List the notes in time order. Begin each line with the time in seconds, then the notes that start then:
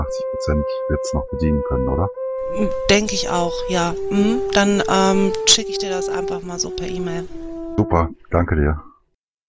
0.00 C5
1.27 B4
2.13 C5
3.04 B4
3.86 G4
4.72 A4
5.56 G4
6.42 F#4
7.29 E4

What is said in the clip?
80 Prozent wird es noch bedienen können, oder? Denke ich auch, ja. Mhm. Dann ähm, schicke ich dir das einfach mal so per E-Mail. Super, danke dir.